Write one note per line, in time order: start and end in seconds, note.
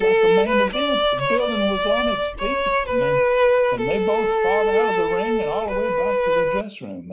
0.00 0.46 A4
0.46 0.69 B4
0.72 1.19 D5
1.19 1.39 C#5
1.39 2.33 D5
2.38 2.85 C#5
2.85 3.77 B4
3.77 5.66 A4
5.67 6.61 B4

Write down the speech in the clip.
like a main event. The building was on its feet, man, and they both fought out of the ring and all the way back to the dressing room.